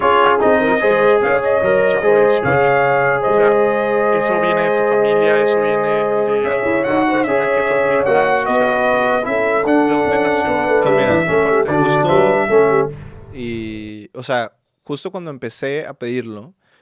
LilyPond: <<
  \new Staff \with { instrumentName = "trumpet" } { \time 4/4 \tempo 4 = 149 cis''4 dis''2 f''8 dis''8~ | dis''2 f''2 | dis''1~ | dis''1 |
e''4 fis''4 e''2 | fis''4 dis''2 e''4 | fis''2. e''4~ | e''4 d''4 e''2 | }
  \new Staff \with { instrumentName = "horn" } { \time 4/4 gis'4. ais'8 c''4 cis''4~ | cis''4 c''4 cis''2 | c''1~ | c''1 |
cis''4. c''8 cis''2~ | cis''4 b'2 a'4~ | a'2 b'2 | a'8 g'8 fis'4 b'4 a'8 g'8 | }
  \new Staff \with { instrumentName = "trombone" } { \time 4/4 f'4 dis'4 gis'2 | ais'4 gis'2.~ | gis'1~ | gis'1~ |
gis'4 fis'4 gis'2 | fis'2. e'4 | d'1 | cis'4 d'2 cis'4 | }
  \new Staff \with { instrumentName = "tuba" } { \time 4/4 cis'4 c'4 gis4 cis'4 | fis4 gis4 cis2 | gis1~ | gis1 |
cis'8 e'8 dis'4 cis'2 | ais4 b2 cis'4 | d'4 cis'4 b8 a8 g8 e8 | a4 d4 g4 a4 | }
>>